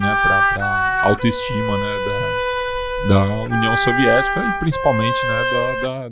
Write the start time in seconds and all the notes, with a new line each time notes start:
0.00 G4
0.59 F#4
1.18 B4
3.49 G4
4.71 C5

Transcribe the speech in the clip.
né, para a autoestima né, da, da União Soviética e principalmente né, da, da,